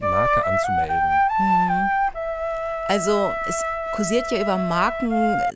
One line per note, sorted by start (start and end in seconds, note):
0.01 0.42 D5
0.42 0.64 E5
0.64 0.85 F#5
0.88 1.28 G5
1.28 1.68 A5
1.68 2.11 G5
2.14 5.09 E5
5.09 5.50 F5